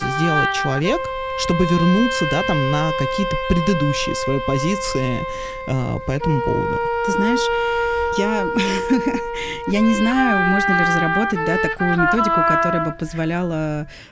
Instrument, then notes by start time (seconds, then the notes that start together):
oboe
0.00 G4
0.83 C5
6.19 A#4
9.74 C5
10.14 G4
11.34 A4
11.78 G4
11.96 F4
12.16 E4